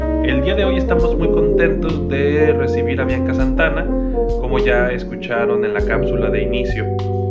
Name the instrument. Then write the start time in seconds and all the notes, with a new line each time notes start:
tuba
0.00 D#4
0.29 C#4
0.62 C4
0.87 A#3
1.21 G#3
1.50 G3
1.77 F3
2.37 A#3
2.99 C4
3.55 C#4
3.87 C4
4.13 A#3
4.49 G#3
4.74 F#3
5.34 G#3
5.92 C#3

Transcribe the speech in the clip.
El día de hoy estamos muy contentos de recibir a Bianca Santana, como ya escucharon en la cápsula de inicio.